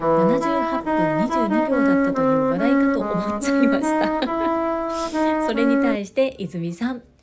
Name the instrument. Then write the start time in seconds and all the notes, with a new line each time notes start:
bassoon
0.00 E3
0.39 E4
0.85 D#4
1.28 E4
1.49 D#4
1.70 C#4
2.13 C4
2.56 C#4
2.98 G#3
3.40 C#4
3.80 D#4
4.26 E4
5.12 D#4
5.53 C#4